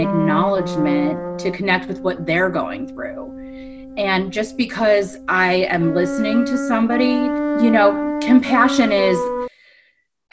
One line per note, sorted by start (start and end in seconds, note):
0.00 0.53 G3
0.54 1.57 F3
1.57 5.78 C4
5.78 6.83 C#4
6.88 8.42 D4
8.42 8.95 C#4
8.95 9.47 B3